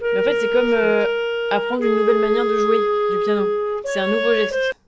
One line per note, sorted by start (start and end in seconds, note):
0.00 1.79 A#4
1.79 3.83 G#4
3.83 4.51 C#5
4.51 4.72 C5